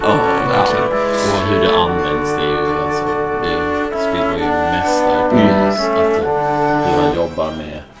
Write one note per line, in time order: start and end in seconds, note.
0.00 0.23 D4
0.00 0.91 F#4
0.00 0.43 A4
0.00 1.38 D5
0.23 0.46 C#4
0.43 0.68 B3
0.43 1.36 B4
0.68 0.91 A3
0.91 1.37 G#3
0.91 1.83 E4
1.38 1.83 A3
1.38 4.83 A4
1.38 1.82 C#5
1.82 3.45 D3
1.82 3.91 F#4
1.82 3.90 D5
3.46 3.92 D4
3.91 4.39 C#4
3.91 4.37 E4
3.91 4.37 E5
4.38 5.76 D4
4.38 4.85 D4
4.38 5.29 F#5
4.83 5.29 B3
4.83 5.76 B4
5.29 5.76 G3
5.29 6.21 E5
5.76 6.22 A3
5.76 6.22 C#4
5.76 7.15 A4
6.21 7.15 D3
6.21 7.15 D4
6.21 7.13 F#5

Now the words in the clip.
Ja, Verkligen. Och hur det används, det är ju alltså... Det är, Spielberg är ju mästare på Mm. ljus. Alltså hur han jobbar med